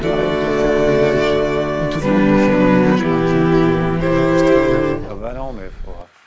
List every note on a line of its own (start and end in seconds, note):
0.00 2.00 D3
0.00 2.00 A3
0.00 2.01 F#4
0.00 2.01 D5
2.01 2.50 G3
2.01 4.00 B3
2.01 2.97 D4
2.01 3.01 B4
2.50 3.00 F#3
2.97 4.51 E3
2.97 3.97 E4
2.97 4.00 G4
4.00 5.00 E4
4.00 5.00 G4
4.00 5.00 C5
4.51 5.01 D3